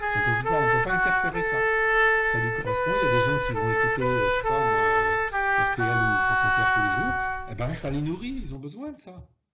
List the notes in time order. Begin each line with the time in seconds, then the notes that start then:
0.00 G#4
0.44 A4
0.87 F#4
1.33 A4
2.65 B4
3.54 A4
4.00 B4
4.43 A4
5.32 G4
5.78 F#4